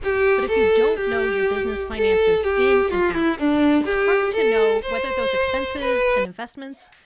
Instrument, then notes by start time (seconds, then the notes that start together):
violin
0.03 G4
0.48 A4
0.96 G4
1.96 A4
2.43 G4
2.90 F4
3.13 E4
3.38 D4
3.85 G4
4.33 A4
4.82 C5
5.81 B4